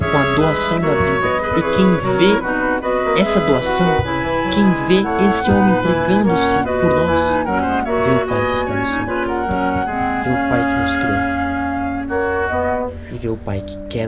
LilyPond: <<
  \new Staff \with { instrumentName = "flute" } { \time 4/4 \tempo 4 = 149 e''2. dis''4 | cis''2 b'4 dis''4 | e''4 fis''4 gis''2~ | gis''8 fis''2 gis''4 fis''8~ |
fis''8 dis''4 gis''4 fis''4 e''8~ | e''8 gis''2~ gis''8 fis''4~ | fis''4. f''2~ f''8~ | f''2 cis''4 dis''4 | }
  \new Staff \with { instrumentName = "oboe" } { \time 4/4 cis''4 b'4 cis''4. b'8~ | b'4 ais'4 fis'4 b'4~ | b'1~ | b'8 cis''4 b'2 cis''8~ |
cis''8 b'2 ais'8 c''8 cis''8~ | cis''8 dis''4 cis''4 b'8 ais'4~ | ais'8 gis'2.~ gis'8~ | gis'2 fis'2 | }
  \new Staff \with { instrumentName = "clarinet" } { \time 4/4 gis'2 fis'4. gis'16 a'16 | gis'4 fis'8 e'8 dis'4 fis'4 | gis'4 fis'4 e'2~ | e'4. dis'4 e'4 cis'8~ |
cis'8 fis'4 e'8 dis'8 cis'4 fis'8~ | fis'2 dis'8 f'4 cis'8~ | cis'8 c'4 cis'2~ cis'8~ | cis'2. b4 | }
  \new Staff \with { instrumentName = "bassoon" } { \time 4/4 cis'4 gis4 ais4 b4 | e4 fis4 b,4 b8 ais8 | gis8 fis8 e8 dis8 cis8 e8 fis8 gis8~ | gis8 a4 b4 e4 ais8~ |
ais8 b4 e4 fis8 gis8 ais8~ | ais8 b4 cis'4 cis4 fis8~ | fis8 gis4 cis2~ cis8~ | cis2 ais4 b4 | }
>>